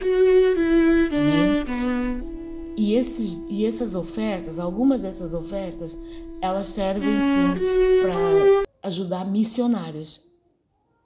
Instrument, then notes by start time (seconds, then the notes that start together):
viola
0.01 F#4
0.56 E4
1.11 D4
1.66 B3
2.20 E4
7.00 C#4
7.56 F#4
8.13 G4